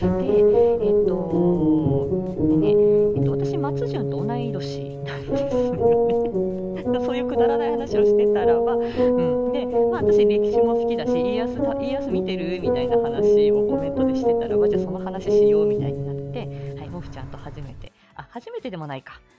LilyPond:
\new Staff \with { instrumentName = "tuba" } { \time 4/4 \tempo 4 = 114 fis8 gis8 ais8 gis8 fis8 f8 dis8 cis8 | fis8 dis8 gis4 cis2~ | cis2 cis'8 b8 ais4 | fis4 b4 ais4 gis4 |
ais4 b4. ais8 gis4 | ais4 b4 cis'4 fis4 | b8 ais8 gis4 cis'8 c'8 ais8 gis8 | fis4 gis4 cis2 | }